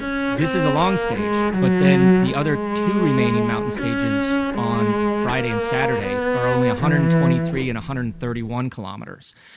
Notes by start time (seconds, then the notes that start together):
0.00 C#4
0.41 C4
0.78 A#3
1.16 G#3
1.53 F#3
2.26 G#3
3.78 C#4
4.54 G#3
5.30 A#3
6.02 B3
6.80 E3